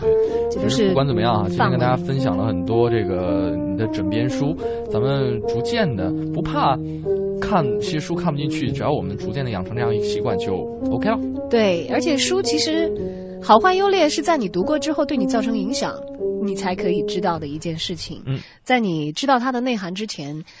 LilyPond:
\new Staff \with { instrumentName = "tuba" } { \time 4/4 \tempo 4 = 111 a8 ais8 c'4 f2 | c'4 f'4 d'4 dis'8 d'8 | c'8 ais8 gis4 ais4 dis4~ | dis4 g4 gis8 fis8 f8 dis8 |
cis4 fis4 gis4 ais4 | c'4 cis'4 b4 ais8 gis8 | fis4 gis2 cis'4 | c'4 cis'4 g4 gis4 | }